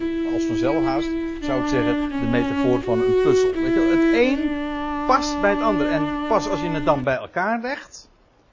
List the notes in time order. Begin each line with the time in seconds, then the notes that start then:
0.00 E4
1.41 D4
2.10 C#4
2.82 F#4
3.55 E4
4.21 D4